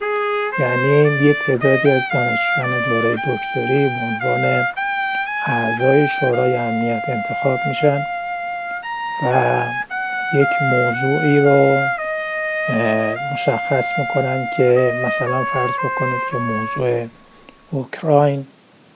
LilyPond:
\new Staff \with { instrumentName = "trumpet" } { \time 4/4 \tempo 4 = 114 gis'4 c''4 d''4 dis''8 g''8 | f''4 d''4 g''2 | f''4 g''4 gis''4 g''4 | f''1~ |
f''8. ais''4 gis''4 fis''4 f''16~ | f''8. fis''4 f''4 dis''4~ dis''16~ | dis''4 f''2. | dis''4 cis''4 c''4 cis''4 | }